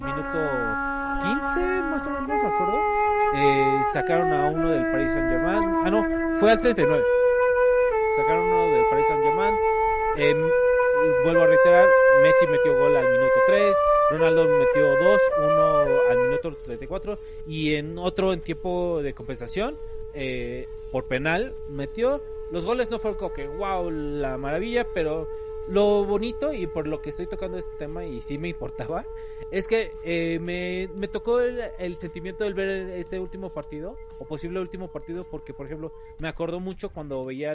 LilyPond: \new Staff \with { instrumentName = "flute" } { \time 4/4 \tempo 4 = 53 cis'2 gis'4. fis'8 | e'2 b'4 a'4~ | a'4 b'4 c''4 b'8 c''8 | d''8 b'8 c''8 d''8 b'8 a'4.~ |
a'1~ | a'1~ | a'1~ | a'1 | }